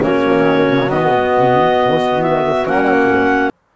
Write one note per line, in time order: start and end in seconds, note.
0.00 0.89 A#3
0.00 0.90 C#4
0.00 3.50 F#4
0.00 0.89 C#5
0.89 2.65 B3
0.89 2.66 B3
0.89 2.22 D#5
2.22 2.66 E5
2.66 3.50 A#3
2.66 3.50 C#4
2.66 3.50 F#5